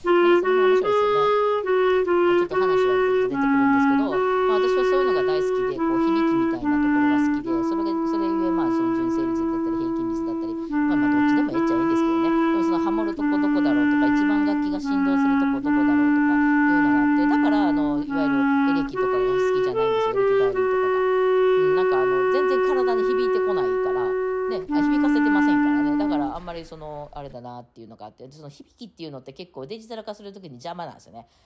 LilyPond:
\new Staff \with { instrumentName = "clarinet" } { \time 4/4 \tempo 4 = 73 f'8 fis'8 gis'4 fis'8 f'8 fis'4 | cis'4 fis'2 e'4 | d'4 e'2.~ | e'4 d'4 e'2 |
d'2 cis'4 d'4~ | d'2 cis'4 fis'4 | a'8 g'8 fis'2.~ | fis'2 d'2 | }